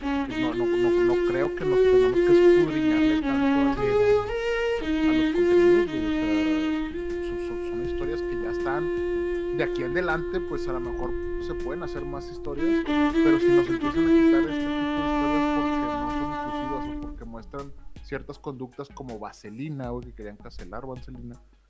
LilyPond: \new Staff \with { instrumentName = "viola" } { \time 4/4 \tempo 4 = 112 cis'8 dis'8 f'2 fis'4 | f'4 dis'4 cis'4 gis'4 | ais'4 dis'4 f'4 dis'4~ | dis'4 f'2.~ |
f'1~ | f'2.~ f'8 e'8 | d'8 e'8 f'8 e'16 d'16 e'4 d'4~ | d'1 | }